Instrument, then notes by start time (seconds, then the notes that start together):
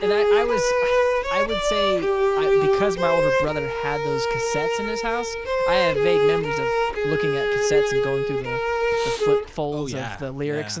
violin
0.00 G#4
0.48 B4
1.23 C#5
1.48 D5
2.01 G4
2.96 C5
3.48 A#4
5.45 C5
5.94 G#4
6.43 A#4
6.94 G#4
8.44 A#4
9.19 G#4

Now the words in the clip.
and I, I was, I would say, I because my older brother had those cassettes in his house. I have vague memories of looking at cassettes and going through the the flip folds Oh, yeah, of the lyrics yeah.